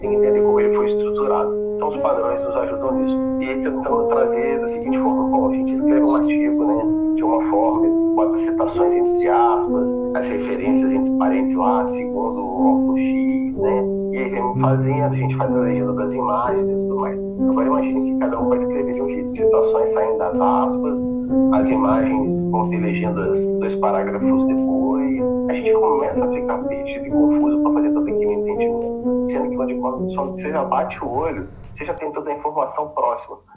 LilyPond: \new Staff \with { instrumentName = "tuba" } { \time 4/4 \tempo 4 = 62 gis2 cis'4 c'4 | ais4 c'4 d'4 dis'4 | e'4 f'4 b4 c'4 | b4 c'4 g4 c4 |
b4 g4 c'4 b4 | a4 b4 c'4 f4 | g4 c'4 b8 a8 b8 cis'8 | d'4 gis8 ais8 b4 fis4 | }